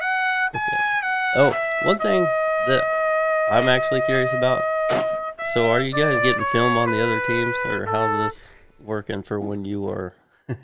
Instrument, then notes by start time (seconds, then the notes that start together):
trumpet
0.00 F#5
0.53 G#5
1.02 F#5
1.51 E5
1.99 D#5
5.37 E5
5.92 D5
6.39 C#5
6.86 B4
7.86 A4